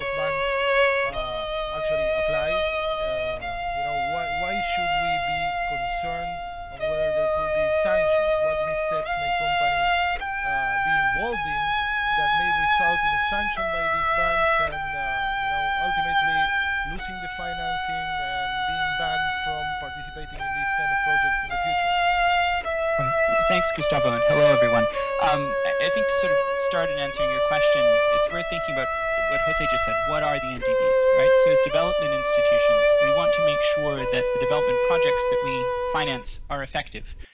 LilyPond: \new Staff \with { instrumentName = "violin" } { \time 4/4 \tempo 4 = 53 cis''4 dis''2 f''4~ | f''2 dis''2 | f''4 g''4 gis''2 | e''4 g''2 fis''4~ |
fis''2 g''4 f''4 | e''4 d''4 cis''2 | d''4 e''2 c''4 | d''2 b'2 | }